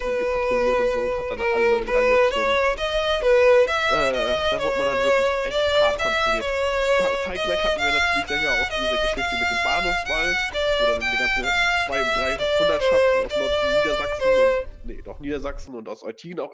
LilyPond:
\new Staff \with { instrumentName = "violin" } { \time 4/4 \tempo 4 = 131 b'2. ais'4 | b'4 cis''4 dis''4 b'4 | e''4 dis''4 cis''2 | d''4 e''4 cis''2 |
dis''4 f''4 fis''4 dis''4 | f''2 fis''4 d''4 | g''4 f''4 e''4 d''4 | c''4 d''2 c''4 | }